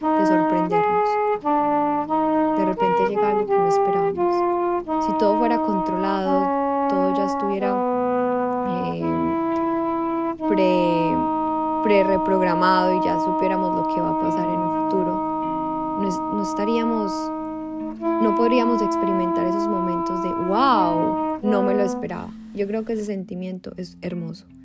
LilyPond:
\new Staff \with { instrumentName = "saxophone" } { \time 4/4 \tempo 4 = 87 dis'4 gis'4 d'4 dis'4 | ais'8 gis'8 g'4 f'4 dis'4~ | dis'4 cis'2 b4~ | b4 e'2 dis'4~ |
dis'1~ | dis'1~ | dis'2 e'2~ | e'2 dis'4 b4 | }